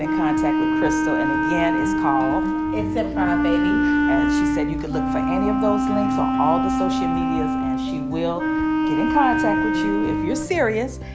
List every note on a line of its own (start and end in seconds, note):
0.00 3.12 D#4
3.12 4.86 D4
4.87 8.36 C4
8.36 10.45 D#4